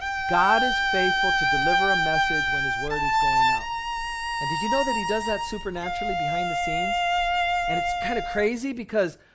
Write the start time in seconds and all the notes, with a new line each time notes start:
0.00 G5
2.89 A5
3.60 A#5
5.82 F5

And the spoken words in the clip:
God is faithful to deliver a message when his word is going out. And did you know that he does that supernaturally behind the scenes? And it's kind of crazy because